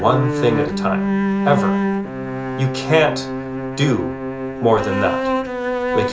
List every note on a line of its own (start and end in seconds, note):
0.00 0.68 D3
0.69 2.04 G3
2.04 4.77 C3
4.78 5.45 C4
5.45 6.12 B3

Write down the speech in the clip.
one thing at a time ever. You can't do more than that. Like